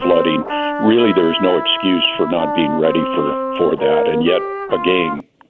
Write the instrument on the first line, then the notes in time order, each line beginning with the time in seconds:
trombone
0.00 C4
0.48 D4
0.96 E4
2.36 D4
2.82 C4
3.78 A#3
4.26 G4
4.70 F4